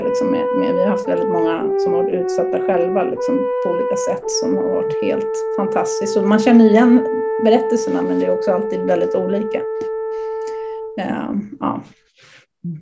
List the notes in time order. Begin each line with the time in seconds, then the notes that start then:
0.00 B4
1.05 A4
1.59 G4
2.11 F#4
3.16 B4
4.22 A4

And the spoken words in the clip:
Liksom med, med, vi har haft väldigt många som har varit utsatta själva liksom på olika sätt som har varit helt fantastiskt. Så man känner igen berättelserna men det är också alltid väldigt olika. Eh, ja.